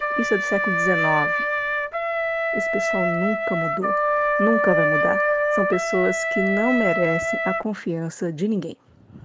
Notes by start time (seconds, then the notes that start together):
0.00 D5
1.92 E5
3.81 D5
5.71 E5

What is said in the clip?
isso é do século XIX. Esse pessoal nunca mudou, nunca vai mudar. São pessoas que não merecem a confiança de ninguém.